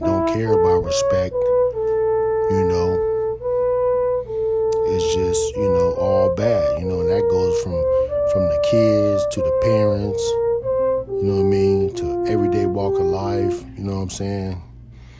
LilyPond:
\new Staff \with { instrumentName = "horn" } { \time 4/4 \tempo 4 = 141 e'4 a'4 cis''4 b'4 | a'1 | b'2 a'2~ | a'4 b'4 c''4 d''4 |
ais'2 c''4 d''4~ | d''2 c''4. ais'8~ | ais'4 c''4 g'2 | f'2 g'4 f'4 | }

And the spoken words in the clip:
Don't care about respect, you know. It's just, you know, all bad, you know, and that goes from from the kids to the parents, you know what I mean, to everyday walk of life, you know what I'm saying?